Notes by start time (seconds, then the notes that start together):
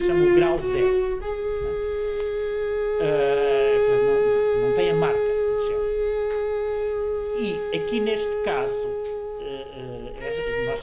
0.00 F4
0.59 F#4
1.21 G#4
10.20 A#4